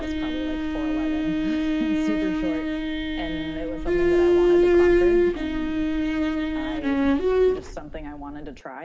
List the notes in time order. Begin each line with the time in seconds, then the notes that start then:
0.00 D#4
3.86 F4
5.35 D#4
6.82 C#4
7.19 F#4